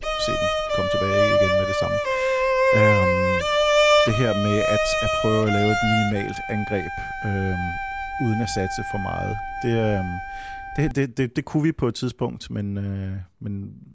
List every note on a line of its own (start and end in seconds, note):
0.02 0.69 D#5
0.69 2.04 D5
2.04 3.40 C5
3.40 4.08 D5
4.09 5.45 D#5
5.46 6.14 F5
6.14 10.91 G5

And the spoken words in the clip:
se den komme tilbage igen med det samme. Øhm, det her med at, at prøve at lave et minimalt angreb, øh, uden at satse for meget, det, øh, det, det, det, det kunne vi på et tidspunkt, men, øh, men